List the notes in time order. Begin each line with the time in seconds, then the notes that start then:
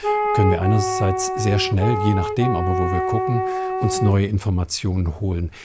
0.02 G#4
0.57 F#4
1.78 G#4
2.36 F#4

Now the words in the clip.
können wir einerseits sehr schnell, je nachdem aber wo wir gucken, uns neue Informationen holen.